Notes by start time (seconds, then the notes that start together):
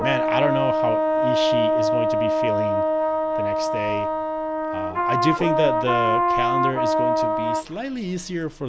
0.00 D#4
4.95 F4
5.42 D#4
5.86 F4
6.74 D#4